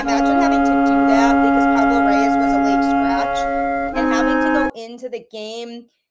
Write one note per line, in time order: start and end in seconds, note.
0.00 3.12 C#3
0.00 3.90 C#4
0.00 4.70 G#4
0.00 3.93 F5
3.12 3.90 C#4
3.92 4.70 C4
3.92 4.70 D#4
3.92 4.70 G#5